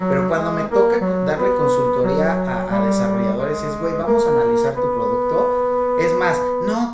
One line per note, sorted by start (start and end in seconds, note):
0.00 0.33 F#3
0.34 0.68 G#3
0.70 1.00 A#3
1.00 1.33 F#3
1.36 2.03 B3
2.03 2.69 F#3
2.69 3.36 G3
3.36 4.04 G#3
4.05 4.72 A#3
4.74 6.74 B3